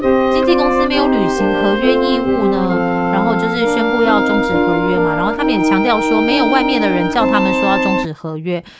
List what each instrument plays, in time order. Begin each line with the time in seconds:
0.00 tuba C4, saxophone G4 C5, oboe D#5
0.43 saxophone F4, oboe D5
0.89 saxophone D#4 G4, oboe C5
1.35 tuba A#3, saxophone D4
1.77 tuba A3, saxophone C4 F4
2.21 tuba G3, saxophone G4
2.68 tuba F3, saxophone A4, oboe F5
3.58 tuba A#3, saxophone D4 A#4
4.03 tuba C4, saxophone D#4
4.49 tuba D4, saxophone F4
4.93 tuba A#3, saxophone D4
5.37 tuba D#4, saxophone D#4, oboe G5
6.26 tuba D4
7.17 tuba C4, saxophone C5, oboe A5